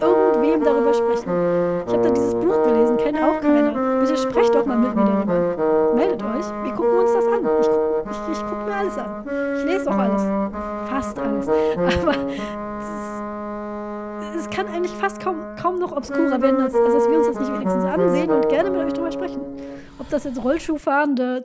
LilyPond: \new Staff \with { instrumentName = "bassoon" } { \time 4/4 \tempo 4 = 97 dis4 ais4 f4 ais,4 | dis4 dis'8 d'8 c'4 ais8 gis8 | g8 f8 dis4 gis4 ais4 | dis4 gis2 cis'4 |
g4 gis4 cis8 dis8 f8 cis8 | gis1~ | gis2 cis'8 c'8 ais4 | gis8 fis8 f8 dis8 cis2 | }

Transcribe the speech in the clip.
irgendwem darüber sprechen. Ich habe da dieses Buch gelesen, kennt auch keiner. Bitte sprecht doch mal mit mir darüber. Meldet euch, wir gucken uns das an. Ich gucke ich, ich guck mir alles an. Ich lese auch alles. Fast alles. Aber es kann eigentlich fast kaum, kaum noch obskurer werden, als, als dass wir uns das nicht wenigstens ansehen und gerne mit euch drüber sprechen. Ob das jetzt Rollschuhfahrende